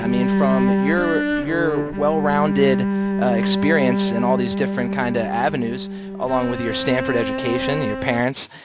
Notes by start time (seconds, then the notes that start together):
0.00 G3
0.96 D4
1.45 D3
1.92 G3
6.27 C4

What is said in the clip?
I mean, from your your well-rounded uh, experience in all these different kind of avenues, along with your Stanford education, your parents,